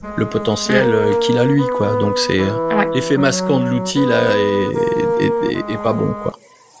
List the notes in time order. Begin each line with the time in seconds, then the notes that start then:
0.02 G#3
0.79 A#3
1.56 B3
2.36 E3
3.15 F#3
3.94 B3
4.73 A#3
5.53 G#3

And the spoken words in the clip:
le potentiel mm. qu'il a lui, quoi. Donc c'est l'effet masquant de l'outil là est, pas bon, quoi.